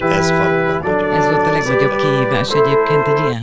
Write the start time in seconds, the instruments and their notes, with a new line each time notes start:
0.00 tuba E3, trombone E4, horn G4, trumpet B4
0.82 tuba F#3, trombone D4, horn A4, trumpet D5
1.64 tuba G3, trombone G4, horn B4
2.49 tuba A3, trombone E4, horn A4, trumpet C5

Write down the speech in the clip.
ez valóban nagyon Ez volt a legnagyobb kihívás egyébként, egy ilyen